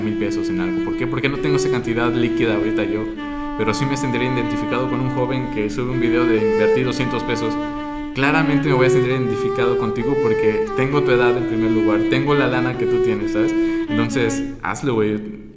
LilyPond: \new Staff \with { instrumentName = "viola" } { \time 4/4 \tempo 4 = 132 e'2. fis'4 | e'2. d'4~ | d'1~ | d'4 e'4 a'4 d'4~ |
d'2 cis'4 fis'4 | g'2 a'4. g'8 | fis'4 e'2 d'8 e'8 | fis'4 e'4. d'8 cis'4 | }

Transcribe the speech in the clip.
mil pesos en algo. ¿Por qué? Porque no tengo esa cantidad líquida ahorita yo. Pero sí me sentiría identificado con un joven que sube un video de invertir 200 pesos claramente me voy a sentir identificado contigo porque tengo tu edad en primer lugar, tengo la lana que tú tienes, ¿sabes? Entonces, hazlo, güey.